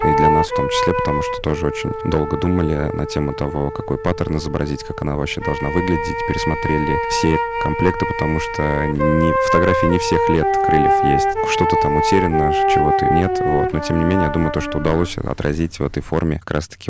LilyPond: \new Staff \with { instrumentName = "flute" } { \time 4/4 \tempo 4 = 127 a'4 b'2 a'4~ | a'1~ | a'2.~ a'8 ais'8~ | ais'1~ |
ais'2. c''4~ | c''4 ais'4 g'2 | a'2 g'2 | fis'4 d'2. | }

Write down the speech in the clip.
И для нас в том числе, потому что тоже очень долго думали на тему того, какой паттерн изобразить, как она вообще должна выглядеть. Пересмотрели все комплекты, потому что не, фотографии не всех лет крыльев есть. Что-то там утеряно, чего-то нет. Вот. Но тем не менее, я думаю, то, что удалось отразить в этой форме, как раз-таки